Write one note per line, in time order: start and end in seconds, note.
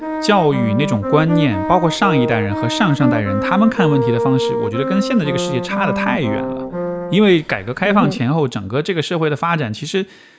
0.00 0.50 D#4
0.50 0.99 G3
1.01 1.26 C4
1.26 1.49 D4
1.49 1.99 D#4
1.99 2.48 D#3
2.48 2.97 D#4
2.97 3.22 D4
3.24 3.73 C4
3.76 4.71 A#3
4.71 5.21 C4
5.23 5.68 F3
5.68 6.18 G3
6.21 6.70 C3
6.71 7.20 F3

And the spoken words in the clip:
教育那种观念，包括上一代人和上上代人他们看问题的方式，我觉得跟现在这个世界差的太远了。因为改革开放前后，整个这个社会的发展，其实